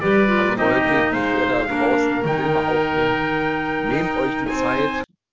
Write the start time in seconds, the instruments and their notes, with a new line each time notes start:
0.00 double bass G3, clarinet G4, oboe B4, trumpet D5
0.27 clarinet F4
0.55 double bass C4, clarinet D#4, oboe G4, trumpet D#5
0.85 double bass A#3
1.12 double bass G#3, oboe C5, trumpet F5
1.67 double bass A#3, clarinet D4, oboe A#4
2.24 double bass D#3, clarinet D#4, trumpet G5
3.90 double bass D#4
4.46 double bass C4, oboe C5, trumpet G#5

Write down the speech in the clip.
Also Leute, die ihr da draußen Filme aufnehmt, nehmt euch die Zeit,